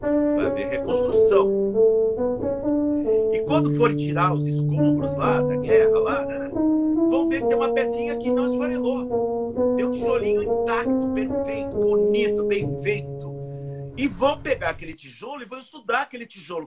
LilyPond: \new Staff \with { instrumentName = "tuba" } { \time 4/4 \tempo 4 = 138 d'4 cis'4 b8 a8 g4 | a4 b8 cis'8 d'4 a4 | d2. d'8 cis'8 | b4 a4 cis'4 dis'4 |
e'4 ais2 b4~ | b4 ais4 b4 ais8 gis8 | ais4 c'4 cis'4 gis4~ | gis4 cis2. | }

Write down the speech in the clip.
Vai haver reconstrução. E quando forem tirar os escombros lá da guerra, lá, né? Vão ver que tem uma pedrinha que não esfarelou. Tem um tijolinho intacto, perfeito, bonito, bem feito. E vão pegar aquele tijolo e vão estudar aquele tijolo.